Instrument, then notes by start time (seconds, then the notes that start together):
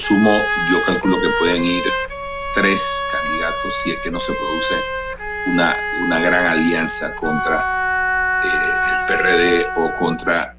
oboe
0.02 G#4
1.03 A#4
1.56 C5
2.09 C#5
4.11 C5
5.19 G#4
7.21 F#4